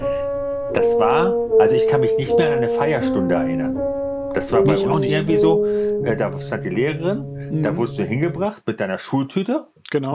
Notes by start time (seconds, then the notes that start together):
0.00 C#4
0.75 A#3
1.49 A3
2.27 A#3
3.00 C4
3.75 C#4
4.50 G3
5.26 G#3
6.00 C#3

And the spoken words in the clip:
Das war, also ich kann mich nicht mehr an eine Feierstunde erinnern. Das war bei auch uns nicht. irgendwie so, äh, da stand die Lehrerin, da Mhm. wurdest du hingebracht mit deiner Schultüte Genau.